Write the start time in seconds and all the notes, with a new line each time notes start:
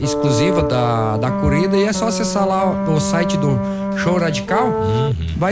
0.01 D3
1.25 G3
1.93 F#3
2.55 G3
4.46 A3